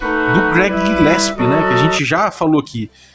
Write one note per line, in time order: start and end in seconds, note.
0.00 0.67 A3
0.00 0.67 D#4
0.00 0.65 F#4
0.00 0.65 B4
0.66 1.34 G3
0.66 1.34 E4
0.66 1.34 B4
0.66 1.35 E5
1.35 1.99 F#3
1.35 1.99 F#4
1.35 1.99 A4
1.35 1.99 D#5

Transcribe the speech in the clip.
do Greg Gillespie, né? Que a gente já falou aqui